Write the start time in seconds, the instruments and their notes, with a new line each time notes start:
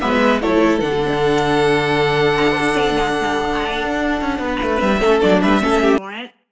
0.00 cello G#3, viola B3, violin B4 E5
0.41 cello A3, viola E4, violin A4 C#5
0.80 cello D3, viola D4, violin F#5
3.61 cello D4
4.21 cello C#4
4.38 cello B3
4.45 violin B4
4.62 cello A3
4.80 cello G3, violin E5
5.00 cello A3, viola C#4, violin A4
5.21 cello F#3, viola D4, violin D5
5.41 cello G3, violin B4 E5
5.61 cello A3, viola C#4, violin A4
5.82 violin G4